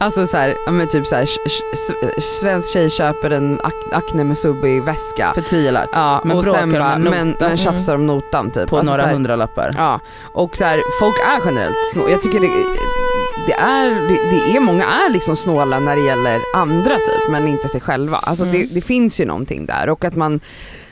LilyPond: \new Staff \with { instrumentName = "violin" } { \time 4/4 \tempo 4 = 108 a'1~ | a'1~ | a'1~ | a'1~ |
a'2. b'4~ | b'4 a'8 g'8 fis'4 b'4 | a'1 | b'2 a'2 | }